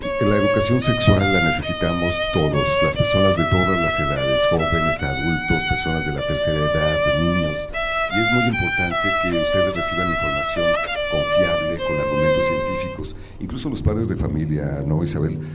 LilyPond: \new Staff \with { instrumentName = "violin" } { \time 4/4 \tempo 4 = 148 cis''2 dis''4 f''4 | dis''2~ dis''16 cis''4 d''8.~ | d''16 e''2 d''4 e''8.~ | e''16 fis''2. d''8.~ |
d''2. e''4 | f''4 g''4 e''4 d''4 | e''2 d''8 e''16 f''16 d''4~ | d''4 c''2. | }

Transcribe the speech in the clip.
La educación sexual la necesitamos todos, las personas de todas las edades, jóvenes, adultos, personas de la tercera edad, niños. Y es muy importante que ustedes reciban información confiable, con argumentos científicos. Incluso los padres de familia, ¿no, Isabel?